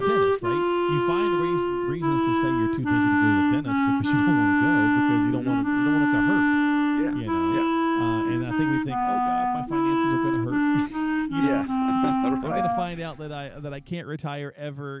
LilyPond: \new Staff \with { instrumentName = "clarinet" } { \time 4/4 \tempo 4 = 149 g'4 f'2.~ | f'4 e'2 d'4~ | d'4 cis'4 d'2~ | d'4. cis'8 d'2~ |
d'2 e'2~ | e'4 dis'4 b2 | e'2 d'4 dis'4 | cis'4 c'2 ais4 | }